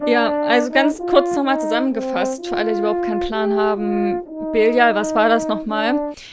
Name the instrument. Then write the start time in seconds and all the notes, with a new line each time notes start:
horn
0.00 D4
0.70 D#4
0.98 F4
1.42 D#4
1.91 C4
2.38 F4
3.31 G4
3.77 F4
4.26 D#4
5.67 D4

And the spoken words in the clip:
Ja, also ganz kurz nochmal zusammengefasst, für alle, die überhaupt keinen Plan haben. Belial, was war das nochmal?